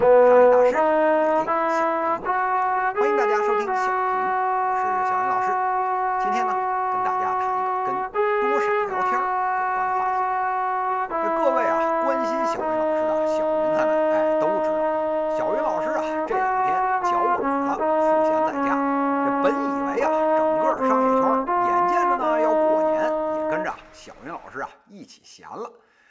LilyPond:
\new Staff \with { instrumentName = "trombone" } { \time 4/4 \tempo 4 = 81 b4 dis'4 e'4 fis'4 | gis'4 fis'2.~ | fis'2. gis'4 | fis'2. e'4~ |
e'4 dis'2.~ | dis'2 fis'4 f'8 cis'8 | dis'4 cis'2 dis'4 | c'4 f'4 dis'2 | }